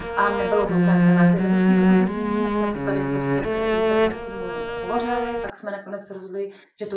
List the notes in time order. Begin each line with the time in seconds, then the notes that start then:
0.00 A#3
0.68 F3
1.38 F#3
2.07 G#3
2.74 C#3
3.44 A3
4.11 A#3